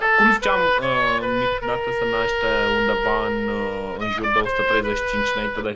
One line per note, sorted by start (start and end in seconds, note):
0.00 0.39 A4
0.41 0.81 B4
0.81 1.21 C#5
1.21 1.61 B4
1.61 4.00 A#4
4.00 4.20 D#5
4.23 4.43 D5
4.44 4.83 C5
4.83 5.63 B4